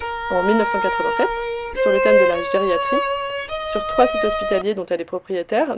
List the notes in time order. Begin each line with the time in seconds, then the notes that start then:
0.00 A#4
1.75 C5
2.32 C#5
3.48 D#5